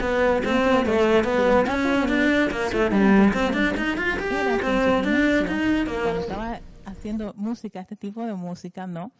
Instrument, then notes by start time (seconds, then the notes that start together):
cello
0.00 B3
0.44 C4
0.85 A3
1.24 B3
1.66 C#4
2.08 D4
2.50 A#3
2.72 A3
2.91 G3
3.33 C4
3.53 D4
3.76 D#4
3.97 F4
4.19 G4
4.62 C4
5.04 D4
5.47 D#4
5.86 A#3